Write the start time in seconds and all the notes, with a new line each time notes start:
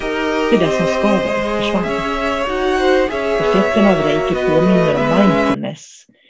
0.00 D#4 G4 A#4 D#5
0.62 C4 C5
1.21 G#3 G#4
1.82 C#4 C#5 E5
2.46 D#4 F#4 F#5
2.78 C5
3.07 C#4 G#4 C#5 E5
3.38 B3
3.73 A#3 F#4
4.33 B3 B4 D#5
4.62 A3
4.94 G#3 B3 E5
5.24 C#4